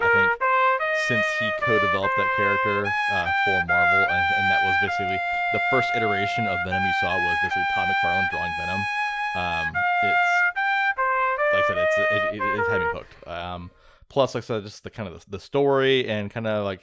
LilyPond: \new Staff \with { instrumentName = "trumpet" } { \time 4/4 \tempo 4 = 148 ais'4 c''4 dis''2 | d''4 c''2 gis''4 | g''4 f''4 g''2 | f''1~ |
f''8 g''4 gis''4 g''4.~ | g''8 gis''2.~ gis''8 | f''2 g''4 c''4 | d''4 dis''4. c''8 ais'4 | }